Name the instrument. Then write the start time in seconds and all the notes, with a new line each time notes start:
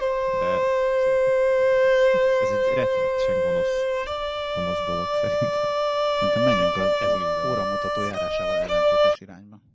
violin
0.00 C5
4.06 D5
8.13 D#5
8.68 D5